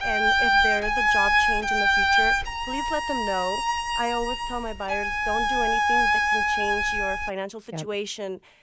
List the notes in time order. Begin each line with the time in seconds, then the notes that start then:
0.00 G5
0.81 G#5
1.62 G5
2.45 A#5
4.88 G#5